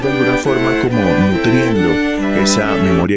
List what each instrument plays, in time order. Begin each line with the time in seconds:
0.00 cello B3, viola D4, violin G4 G5
0.44 cello A3, viola E4, violin C5 F#5
0.87 cello B3, viola D4, violin B4 G5
1.32 cello C4, viola E4, violin A4
1.75 viola D4, cello D4, violin F#5
2.17 cello G3, violin B4 E5
2.61 cello A3, viola C#4, violin A4
2.84 violin G4